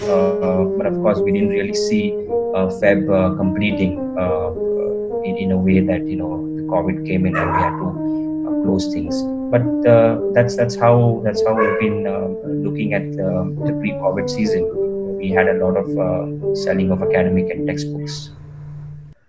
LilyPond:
\new Staff \with { instrumentName = "tuba" } { \time 4/4 \tempo 4 = 106 gis4 g8 f8 g4 gis4 | ais4 dis4 dis'8 d'8 c'8 ais8 | gis4 ais4 dis2~ | dis2 dis'4 d'4 |
c'4 d'4 g2 | a2 d2 | d'8 cis'8 b8 a8 g4 a4 | d4 g4 a4 d4 | }